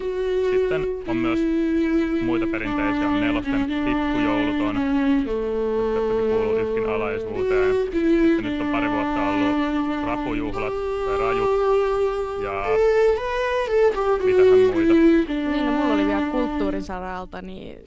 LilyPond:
\new Staff \with { instrumentName = "viola" } { \time 4/4 \tempo 4 = 114 fis'2 e'2~ | e'4 d'4. cis'8 d'4~ | d'4 cis'4 a2~ | a2 fis'4 e'4 |
d'1 | g'1 | a'4 b'4 a'8 g'8 fis'4 | e'4 d'2. | }